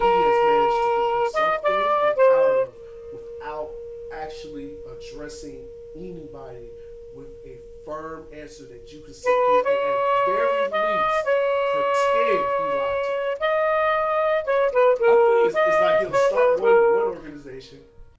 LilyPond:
\new Staff \with { instrumentName = "saxophone" } { \time 4/4 \tempo 4 = 112 ais'2~ ais'8 dis''8 d''4 | c''4 ais'2.~ | ais'1~ | ais'1~ |
ais'4~ ais'16 b'8. cis''2 | dis''4 cis''2.~ | cis''4 dis''2 cis''8 b'8 | ais'4 dis''4 cis''8 b'8 ais'4 | }